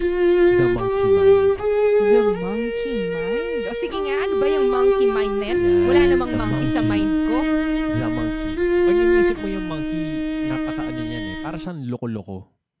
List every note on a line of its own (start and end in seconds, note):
0.00 0.78 F4
0.78 1.56 G4
1.58 2.34 G#4
2.34 3.90 A#4
3.91 5.47 G4
5.47 6.25 F4
6.25 8.56 D#4
8.56 9.34 F4
9.36 11.68 D#4